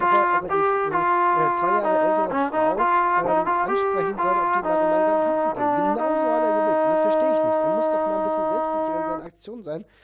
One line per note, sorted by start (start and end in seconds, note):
0.00 0.43 F4
0.49 0.91 G4
0.91 1.83 F4
1.83 2.29 D#4
2.30 2.52 C#4
2.52 2.75 D#4
2.78 3.24 F4
3.27 3.46 D#4
3.46 3.68 F4
3.68 4.14 G4
4.18 4.63 F4
4.63 5.56 D#4
5.56 5.98 D4
5.98 9.21 D#4